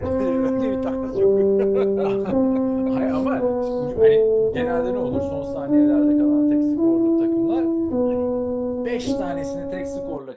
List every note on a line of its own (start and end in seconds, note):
0.01 1.14 C4
1.15 2.28 G3
2.29 3.38 C4
3.38 3.95 B3
3.96 4.53 A3
4.55 5.12 B3
5.12 5.67 C#4
5.67 6.77 D4
6.77 7.90 E4
7.90 9.04 B3
9.06 10.17 C#4